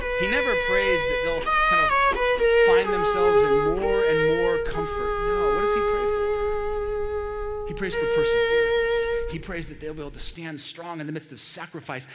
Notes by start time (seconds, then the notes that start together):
0.00 B4
1.46 D#5
1.89 C#5
2.15 B4
2.39 A#4
2.83 G#4
3.82 A#4
4.73 G#4
7.92 A#4